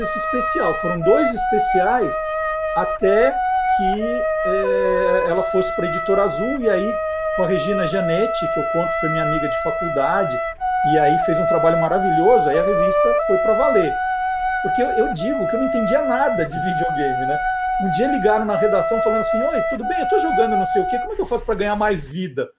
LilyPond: \new Staff \with { instrumentName = "flute" } { \time 4/4 \tempo 4 = 91 dis''4. e''8 fis''4 dis''4~ | dis''8 e''8 fis''4 dis''4 b'4 | e''2 dis''2 | e''1 |
fis''4 e''4 fis''4 d''4 | e''4 fis''2 e''4~ | e''4 fis''2. | e''2 fis''2 | }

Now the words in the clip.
esse especial. Foram dois especiais até que é, ela fosse para a Editora Azul, e aí com a Regina Janetti, que eu conto foi minha amiga de faculdade, e aí fez um trabalho maravilhoso, aí a revista foi para valer. Porque eu, eu, digo que eu não entendia nada de videogame, né? Um dia ligaram na redação falando assim: Oi, tudo bem? Eu estou jogando não sei o quê, como é que eu faço para ganhar mais vida?